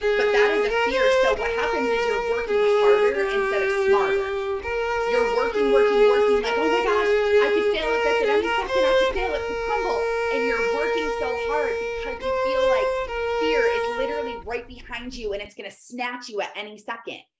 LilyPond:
\new Staff \with { instrumentName = "violin" } { \time 4/4 \tempo 4 = 133 gis'4. ais'8 c''4 ais'4~ | ais'4. gis'4. g'4~ | g'2~ g'16 ais'4.~ ais'16~ | ais'16 gis'2 ais'4 gis'8.~ |
gis'4~ gis'16 ais'4 gis'8 ais'8 c''8.~ | c''16 ais'2.~ ais'8.~ | ais'2. c''4~ | c''4 ais'2. | }